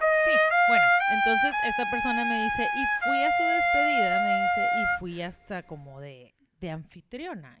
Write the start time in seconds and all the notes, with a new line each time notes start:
0.00 D#5
0.50 F5
1.00 G5
1.51 G#5
3.01 F5